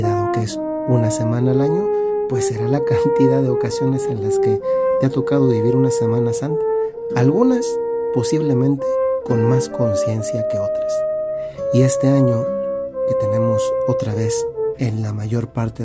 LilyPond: \new Staff \with { instrumentName = "horn" } { \time 4/4 \tempo 4 = 130 f'4 dis'2 gis'4~ | gis'4 g'8 gis'8 ais'4. gis'8 | ais'8 gis'8 g'4 c''4 ais'4~ | ais'2 a'4 ais'4~ |
ais'2. c''4 | ais'4 d''4 dis''2~ | dis''4 cis''2. | c''2~ c''8 ais'4 a'8 | }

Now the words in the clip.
dado que es una semana al año, pues será la cantidad de ocasiones en las que te ha tocado vivir una semana santa. Algunas posiblemente con más conciencia que otras. Y este año que tenemos otra vez en la mayor parte